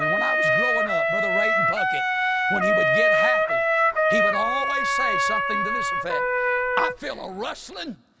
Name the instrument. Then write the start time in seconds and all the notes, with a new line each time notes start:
trumpet
0.00 D#5
0.88 E5
1.76 F#5
2.60 D#5
3.48 E5
3.95 D#5
4.33 C#5
6.09 B4